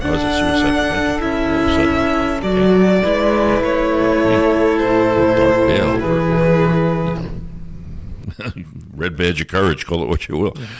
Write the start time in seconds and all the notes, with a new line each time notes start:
0.00 D4 A4 F#5
1.19 C#4 E4 E5
2.42 F#3 F#4 D5
3.02 G#3 E4 B4
3.61 A3 C#5
4.23 A4
4.78 A2 C5
5.99 E3 G#4 B4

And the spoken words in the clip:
I was at suicide prevention training. All of a sudden, I'm, I'm, I'm painted with this, you know, black paint, uh, or dark veil, or, or, or you know, red badge of courage, call it what you will,